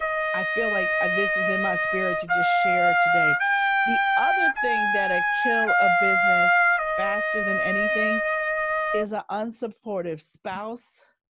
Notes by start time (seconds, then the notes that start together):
0.00 D#5
2.28 F5
3.39 G5
4.55 G#5
5.67 F5
6.78 D#5